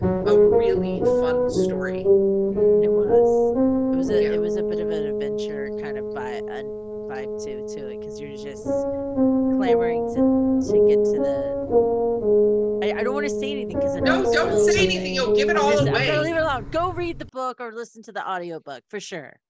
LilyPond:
\new Staff \with { instrumentName = "tuba" } { \time 4/4 \tempo 4 = 118 fis8 gis8 ais8 fis8 b4 fis4 | g4 gis4 ais4 c'4 | gis1~ | gis1~ |
gis4 cis'4 c'4 ais4 | c'4 gis4 cis'4 ais4 | gis2. cis'8 c'8 | ais8 gis8 fis4 gis4 cis4 | }